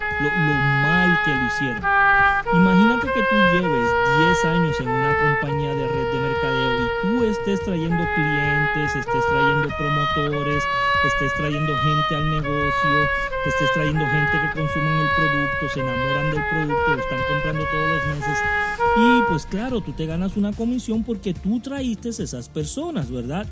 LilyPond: \new Staff \with { instrumentName = "oboe" } { \time 4/4 \tempo 4 = 99 gis'2. g'4 | ais'4 c''4 ais'2 | a'4 ais'2.~ | ais'4 gis'2 ais'4 |
dis''4 cis''2 dis''4~ | dis''8 cis''4. c''4 gis'4 | cis''2 c''4 gis'8 ais'8 | c''4 cis''4 gis'4 ais'4 | }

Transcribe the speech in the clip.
lo, lo mal que lo hicieron. Imagínate que tú lleves 10 años en una compañía de red de mercadeo y tú estés trayendo clientes, estés trayendo promotores, estés trayendo gente al negocio, estés trayendo gente que consuman el producto, se enamoran del producto, lo están comprando todos los meses. Y pues claro, tú te ganas una comisión porque tú traíste esas personas, ¿verdad?